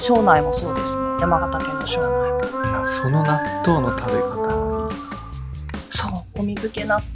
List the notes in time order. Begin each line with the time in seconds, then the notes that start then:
0.00 B3
0.62 C4
1.90 B3
2.49 C4
3.09 D4
3.72 C4
4.02 B3
4.32 A3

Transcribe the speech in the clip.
庄内もそうですね。山形県の庄内も。いやその納豆の食べ方はいいなそう、お水気納